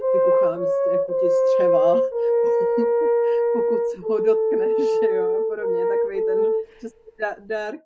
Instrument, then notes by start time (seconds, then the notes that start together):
horn
0.00 C5
0.54 C#5
1.08 C5
2.11 A#4
4.01 A4
5.58 A#4
6.13 A4